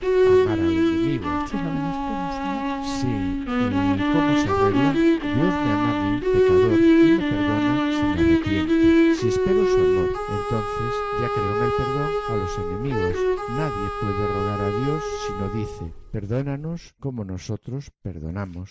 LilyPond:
\new Staff \with { instrumentName = "viola" } { \time 4/4 \tempo 4 = 121 fis'4 e'4. d'8 cis'4~ | cis'2. b8 cis'8 | d'4 g'8 cis'8 e'8 d'4.~ | d'8 fis'4 e'4 d'4.~ |
d'8 e'8 dis'8 e'4 fis'4.~ | fis'8 gis'2.~ gis'8~ | gis'2 a'8 fis'8 gis'4~ | gis'1 | }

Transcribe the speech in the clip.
amar al enemigo. Si es lo que nos pide el Señor. Sí, ¿y cómo se arregla? Dios me ama a mí, pecador, y me perdona si me arrepiento. Si espero su amor, entonces ya creo en el perdón a los enemigos. Nadie puede rogar a Dios si no dice, perdónanos como nosotros perdonamos.